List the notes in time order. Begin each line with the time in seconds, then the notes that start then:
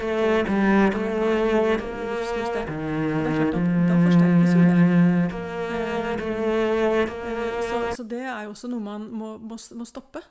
0.00 A3
0.48 G3
0.92 A3
1.78 A#3
2.68 D#3
3.53 F3
5.30 A#3
6.19 A3
7.07 A#3